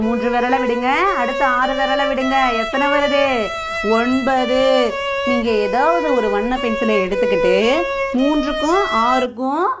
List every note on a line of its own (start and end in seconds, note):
0.01 1.05 B4
1.05 1.59 C#5
1.62 2.16 D5
2.20 2.73 E5
2.73 2.99 C#5
2.99 3.26 D5
3.26 4.35 E5
4.36 4.89 D5
4.89 5.44 C#5
5.44 6.53 B4
6.55 7.09 C#5
7.11 7.60 B4
7.60 8.15 C#5
8.18 8.72 D#5
8.72 9.26 E5